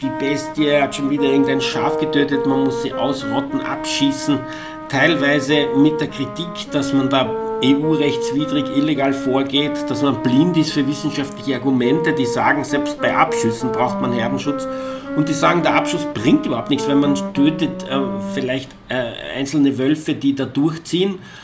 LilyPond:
\new Staff \with { instrumentName = "bassoon" } { \time 4/4 \tempo 4 = 104 dis'4 gis4 ais4 dis4 | ais4 c'8 cis'8 dis'2~ | dis'8 c'4 ais4 gis4 cis'8~ | cis'8 a4 ais4 c'4 cis'8~ |
cis'8 d'4 dis'4 gis4.~ | gis8 ais4 dis'8 d'8 c'8 ais8 a8 | g4 c'4 cis'4 d'4 | gis4 a8 g8 fis4 g4 | }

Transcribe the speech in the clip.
Die Bestie hat schon wieder irgendein Schaf getötet, man muss sie ausrotten, abschießen. Teilweise mit der Kritik, dass man da EU-rechtswidrig illegal vorgeht, dass man blind ist für wissenschaftliche Argumente, die sagen, selbst bei Abschüssen braucht man Herdenschutz. Und die sagen, der Abschuss bringt überhaupt nichts, wenn man tötet äh, vielleicht äh, einzelne Wölfe, die da durchziehen